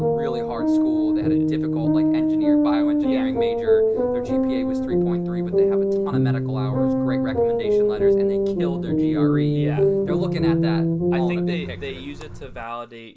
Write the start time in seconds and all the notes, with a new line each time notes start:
0.00 A#3
0.58 D#4
1.22 D#3
1.83 D#4
2.42 D4
3.03 C4
3.35 A#3
3.64 A3
3.96 B3
4.28 C4
4.89 F3
5.52 G3
6.11 C3
6.73 C4
7.34 A#3
7.62 G#3
7.98 G3
8.55 F3
8.88 D#3
9.14 D3
9.76 G3
10.07 F3
10.38 E3
10.99 F3